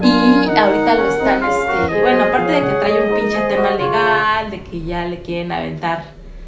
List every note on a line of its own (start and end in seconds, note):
0.00 0.48 D4
0.00 0.45 F4
0.00 1.43 A#4
0.00 0.48 G#5
0.45 0.92 D#4
0.45 1.40 F#5
0.92 1.16 A#3
0.92 1.19 C#4
1.19 1.44 C4
1.19 1.41 D#4
1.40 1.91 C#4
1.40 1.64 F4
1.40 1.66 G#4
1.40 1.88 F5
1.66 1.90 F#4
1.66 1.90 A#4
1.88 2.10 G#3
1.88 3.09 G#4
1.88 2.37 C5
1.88 2.36 D#5
2.10 2.34 F#3
2.36 2.61 F3
2.36 3.09 C#5
2.36 2.60 F5
2.61 2.85 C#3
2.61 2.85 F#5
2.85 3.80 G#3
2.85 3.80 D#5
3.09 3.33 D#4
3.09 3.20 C5
3.20 3.32 A#4
3.32 3.56 G#4
3.32 3.80 C5
3.56 3.79 F#4
3.79 4.27 C#3
3.79 4.26 F4
3.79 4.27 G#4
3.79 4.28 C#5